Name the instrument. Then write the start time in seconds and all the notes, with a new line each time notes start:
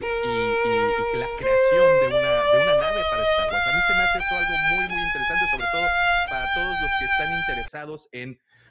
violin
0.01 A#4
1.41 C5
2.11 D5
2.81 D#5
3.50 F5
4.19 G5
4.89 G#5
5.59 F5
6.27 G5